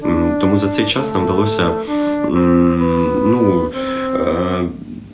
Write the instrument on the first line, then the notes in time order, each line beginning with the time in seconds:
bassoon
0.00 D4
0.96 A3
1.85 D4
2.33 C4
2.78 B3
3.72 C4